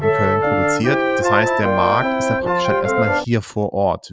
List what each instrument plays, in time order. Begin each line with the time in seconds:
0.00 tuba A3, trombone A4, horn C#5, trumpet E5
0.40 tuba D4, horn D5, trumpet F5
0.83 tuba E4, trombone G4, horn C5, trumpet G5
1.20 tuba F4, trombone F4, trumpet A5
1.44 trombone E4
1.61 tuba A#3, trombone F4, horn D5, trumpet G5
2.01 tuba C4, trombone E4, horn C5
2.42 tuba F3, trombone F4, trumpet A5
2.63 tuba G3, trumpet G5
2.84 tuba A3, trombone C4, trumpet F5
3.06 tuba B3, trombone D4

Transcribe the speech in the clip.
in Köln produziert. Das heißt, der Markt ist dann praktisch dann erstmal hier vor Ort.